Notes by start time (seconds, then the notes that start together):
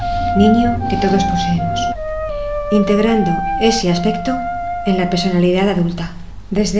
0.00 F5
0.79 G5
1.56 F5
1.95 D#5
2.30 D5
3.07 G5
3.84 F5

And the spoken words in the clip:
niño que todos poseemos, integrando ese aspecto en la personalidad adulta. Desde